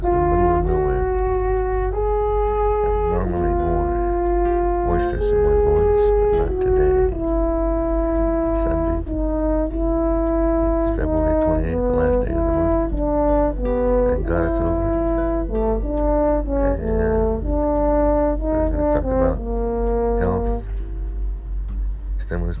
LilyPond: \new Staff \with { instrumentName = "horn" } { \time 4/4 \tempo 4 = 93 f'4 fis'2 gis'4~ | gis'4 f'2. | gis'2 fis'4 e'4~ | e'2 dis'4 e'4~ |
e'4 dis'4 b4 e'4 | d'4 b4 e'2 | a8 d'4 cis'8 a4 d'4~ | d'8 dis'8 d'8 c'8 ais2 | }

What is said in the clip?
as the middle of nowhere. I'm normally more boisterous in my voice, but not today. It's Sunday. It's February 28th, the last day of the month. and God it's over. And we're going to talk about health stimulus